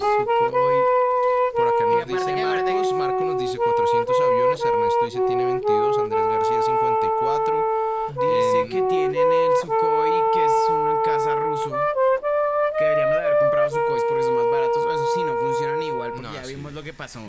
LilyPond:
\new Staff \with { instrumentName = "saxophone" } { \time 4/4 \tempo 4 = 118 gis'8 ais'8 b'2 ais'4 | fis'2. ais'4 | b'4 ais'4 fis'4 gis'4 | a'1 |
b'4 fis'4 b'4 a'4~ | a'2. d''8 c''8 | d''4 dis''4 d''4 ais'4~ | ais'1 | }